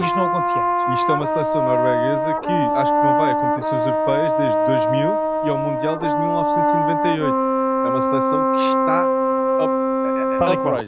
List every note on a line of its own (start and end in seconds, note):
0.00 1.20 F4
1.21 2.41 D#4
2.42 3.59 D4
3.59 5.99 D#4
6.01 7.18 D4
7.18 10.78 C4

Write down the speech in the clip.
Isto não acontecia antes. Isto é uma seleção norueguesa que acho que não vai a competições europeias desde 2000 e ao Mundial desde 1998. É uma seleção que está up, é- é- Tal e qual.